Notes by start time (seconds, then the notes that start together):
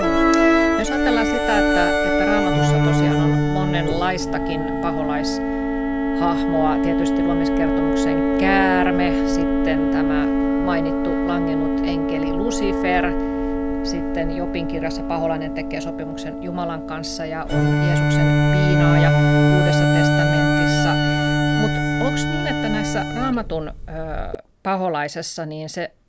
0.00 C#4 E4 A4 E5
0.82 D4 F#5
2.50 D3
4.16 A3 C#4 E5
17.48 D3 D4 F#5